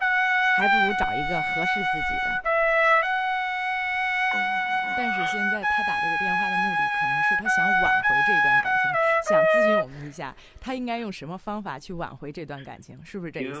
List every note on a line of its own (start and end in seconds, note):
0.00 0.61 F#5
0.61 0.90 G5
0.90 2.41 F#5
2.44 3.02 E5
3.02 5.60 F#5
5.61 7.43 G#5
7.44 8.02 F#5
8.02 8.63 G#5
8.63 8.93 F#5
8.93 9.23 E5
9.26 9.87 D#5